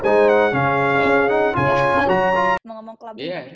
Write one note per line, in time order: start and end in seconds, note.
0.00 0.53 G#3
0.00 0.51 D#4
0.00 0.51 C5
0.00 0.29 G#5
0.29 0.54 F#5
0.51 1.04 C#3
0.51 1.28 C#4
0.51 1.55 G#4
0.51 1.29 F5
1.04 1.55 C#4
1.29 1.53 D#4
1.29 1.54 F#5
1.53 1.93 C#3
1.53 2.04 F4
1.53 2.57 C#5
1.53 2.07 G#5
1.93 2.06 C#4
2.07 2.57 F#3
2.07 2.33 F#4
2.07 2.57 A#5
2.35 2.57 F4